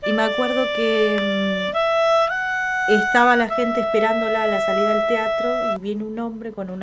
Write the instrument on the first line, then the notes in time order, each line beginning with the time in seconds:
clarinet
0.02 D5
1.73 E5
2.28 F#5
3.49 E5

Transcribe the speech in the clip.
Y me acuerdo que mm, estaba la gente esperándola a la salida del teatro y viene un hombre con un